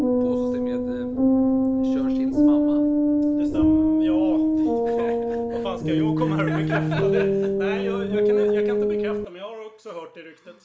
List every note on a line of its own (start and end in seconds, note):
0.00 1.15 B3
1.16 2.31 C4
2.34 3.49 D4
3.53 4.65 D#4
4.65 5.81 A#3
5.81 6.96 D#3
6.97 8.08 G3
8.08 9.24 G#3